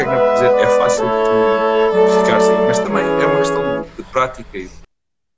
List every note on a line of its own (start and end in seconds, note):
0.00 0.95 G#3
0.00 0.98 B3
0.00 0.96 B4
0.00 0.51 E5
0.51 0.99 D5
0.96 1.91 A3
0.96 1.93 E4
0.96 2.87 A4
0.96 1.90 C#5
1.90 2.87 F#3
1.90 2.88 A3
1.90 2.85 D5
2.87 3.85 E3
2.87 3.85 C#4
2.87 3.84 G#4
2.87 3.82 C#5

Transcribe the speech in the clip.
é que não é para fazer. É fácil tu ficares aí, mas também é uma questão de, de prática e